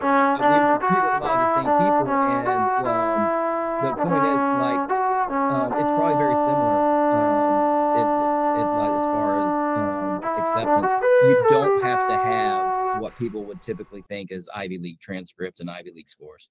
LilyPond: \new Staff \with { instrumentName = "trombone" } { \time 4/4 \tempo 4 = 147 cis'4 d'4 fis'4 e'4 | d'4 cis'4 fis'4 e'4~ | e'4.~ e'16 d'16 cis'2 | fis'4 cis'4 d'2~ |
d'1~ | d'1~ | d'4 e'4 d'8 fis'8 b'4 | a'8 g'8 fis'2. | }